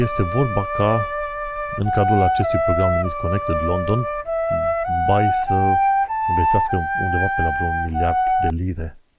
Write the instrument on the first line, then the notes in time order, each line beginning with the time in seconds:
flute
0.00 D5
1.82 F#5
2.42 E5
3.03 D5
4.24 E5
4.84 F#5
5.46 G5
6.07 A5
6.67 G5
7.91 F#5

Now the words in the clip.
este vorba ca în cadrul acestui program numit Connected London, bai să investească undeva pe la vreun miliard de lire,